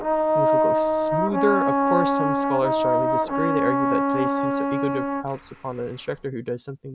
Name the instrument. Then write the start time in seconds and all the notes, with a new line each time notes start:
trombone
0.00 D#4
1.31 C#4
2.61 D#4
3.29 C#4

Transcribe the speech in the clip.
things will go smoother. Of course, some scholars strongly disagree. They argue that today's students are eager to pounce upon an instructor who does something